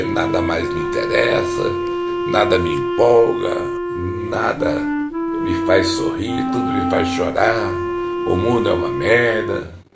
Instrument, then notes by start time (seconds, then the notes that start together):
clarinet
0.00 E4
0.57 F4
4.54 D4
5.10 E4
6.22 C4
7.39 F4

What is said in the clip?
nada mais me interessa, nada me empolga, nada me faz sorrir, tudo me faz chorar, o mundo é uma merda,